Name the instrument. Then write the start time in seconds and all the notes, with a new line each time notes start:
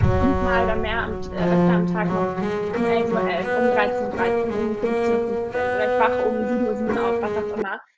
double bass
0.01 F#3
1.38 F3
2.08 F#3
2.41 G#3
2.76 A#3
3.10 F#3
3.43 B3
4.16 A#3
4.49 G#3
4.84 A#3
5.51 B3
6.92 A#3
7.24 G#3